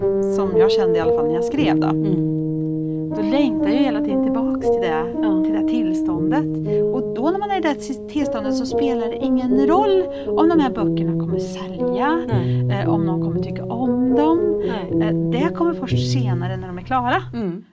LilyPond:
\new Staff \with { instrumentName = "tuba" } { \time 4/4 \tempo 4 = 117 g4 a4 ais4 dis4~ | dis2 dis'4 d'4 | c'4 ais4 dis'2 | dis4 gis2. |
cis'8 c'8 ais4 c'8 gis8 cis'4 | gis8 fis8 e4 fis4 b4 | b,4 e4 fis4 b8 ais8 | gis8 fis8 e4 fis4 b,4 | }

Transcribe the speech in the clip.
som jag kände i alla fall när jag skrev då. Mm. Då längtar jag hela tiden tillbaks till det, Ja. till det tillståndet. Och då när man är i det tillståndet så spelar det ingen roll om de här böckerna kommer sälja, eh, om någon kommer tycka om dem. Eh, det kommer först senare när de är klara. Mm.